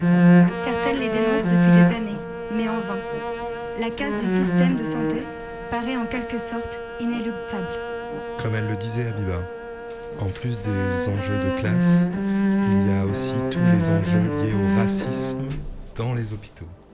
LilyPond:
\new Staff \with { instrumentName = "cello" } { \time 4/4 \tempo 4 = 124 f4 ais4 a4 f4 | ais1~ | ais16 gis8 fis8 f8 dis4 ais4~ ais16~ | ais1~ |
ais1~ | ais2 b4 c'4 | f4 g2 c4 | f8 e8 f8 d8 g4 c4 | }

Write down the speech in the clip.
Certaines les dénoncent depuis des années, mais en vain. La casse du système de santé paraît en quelque sorte inéluctable. Comme elle le disait Abiba, en plus des enjeux de classe, il y a aussi tous les enjeux liés au racisme dans les hôpitaux.